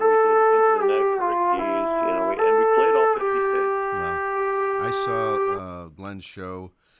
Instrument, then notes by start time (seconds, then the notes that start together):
trombone
0.00 A4
0.80 G4
1.20 F4
1.57 E4
2.37 A4
3.18 G4